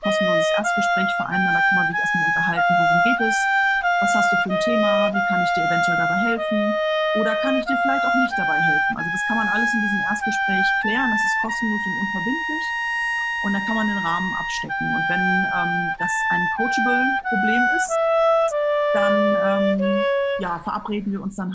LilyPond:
\new Staff \with { instrumentName = "clarinet" } { \time 4/4 \tempo 4 = 94 dis''4 f''4 g''4 gis''4 | f''4 g''4 f''4 dis''4 | f''2 dis''2 | f''4 g''4 gis''2 |
g''4 a''4 ais''2~ | ais''2. g''4~ | g''4 a''4 g''4 fis''4 | e''4 d''2 cis''4 | }